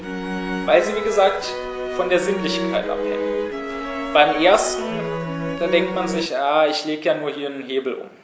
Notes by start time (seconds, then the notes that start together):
0.00 F#3 C#4 A#4 F#5
0.69 G#3 G#4 B4 E5
1.07 A#3
1.41 B3 F#4 D#5
2.11 F#3 A#4 C#5
2.45 E4
2.78 G#3 D#4 G#4 B4
3.50 A#3 C#4 E5
3.83 C#5
4.18 B3 D#4 D#5
4.53 F#4 B4
4.87 E3 G#4 C#5
5.25 C#4
5.58 F#3 F#4 A#4
5.95 E4